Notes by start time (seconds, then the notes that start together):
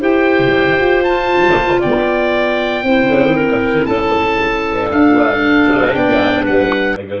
0.00 E4 G4 C5 G5
0.79 F4
1.03 F4 A5
1.80 B3 D5 G5
2.83 C4 E4 C5
3.35 A#4
3.85 C#4 A4 A5
4.91 D4 F5
5.93 B3 D5 G5
6.42 G3 B4 F#5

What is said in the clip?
pidana Iya. siapa gua Enggak, lu di kasusnya dalam topik hukum kayak gua lu misalnya legal, legal, legal